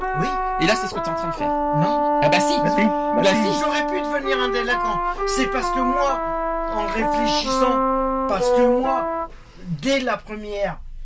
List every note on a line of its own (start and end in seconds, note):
0.00 0.92 F#4
0.94 1.37 E4
1.37 4.23 D4
4.23 4.68 G4
4.70 5.15 F4
5.17 5.61 G4
5.61 6.06 F4
6.07 6.98 E4
6.99 7.43 D4
7.43 8.35 C4
8.38 8.83 B3
8.83 9.29 E4